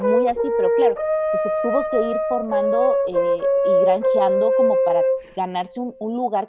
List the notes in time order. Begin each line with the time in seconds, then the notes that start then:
0.00 B4
0.35 A#4
0.96 D#5
2.49 C#5
3.12 C5
3.39 C#5
4.01 C5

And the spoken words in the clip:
muy así, pero claro, pues se tuvo que ir formando eh, y granjeando como para ganarse un, un, lugar